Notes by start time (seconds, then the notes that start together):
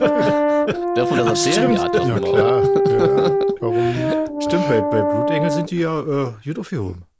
0.00 D4
0.72 F4
2.15 G4
3.60 F4
3.93 D#4
4.27 D4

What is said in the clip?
dürfen wir das erzählen? stimmt. Ja, dürfen Ja, wir. Klar. Ja, warum nicht? Stimmt, bei, bei Blutengel sind die ja äh, gut aufgehoben.